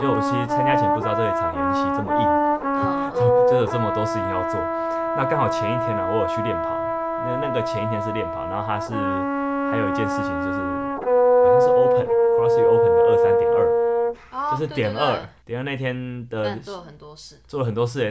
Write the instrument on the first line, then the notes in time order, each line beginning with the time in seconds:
trombone
0.00 C#4
0.47 D4
1.02 E4
1.53 C#4
2.07 D4
2.62 C#4
3.12 B3
3.69 E4
8.91 C#4
11.02 B3
12.04 A#3